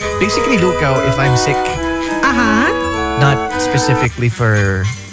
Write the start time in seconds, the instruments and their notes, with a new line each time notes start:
0.00 bassoon G#3, clarinet G#4, oboe B4, flute D#5
0.31 bassoon A#3
0.57 bassoon B3
0.87 bassoon C#4, flute E5
1.15 bassoon D#4, clarinet F#4, flute F#5
1.74 bassoon E4, clarinet E4, flute G#5
2.06 bassoon D#4
2.31 bassoon C#4, oboe C#5
2.62 bassoon B3
2.91 bassoon A3, flute F#5
3.48 bassoon B3, clarinet D#4, oboe B4
3.80 oboe A4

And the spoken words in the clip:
basically, lugaw if I'm sick, Uh-huh. not specifically for